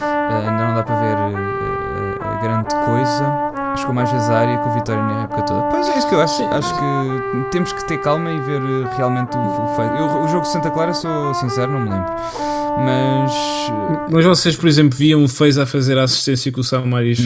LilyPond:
\new Staff \with { instrumentName = "trombone" } { \time 4/4 \tempo 4 = 136 d'4 e'4 d'4 g'4~ | g'4 e'4 d'2 | cis'4 d'2 cis'4 | d'2. f'4 |
g'1 | fis'4 d'2.~ | d'4 e'8 f'8 g'4 e'4 | d'1 | }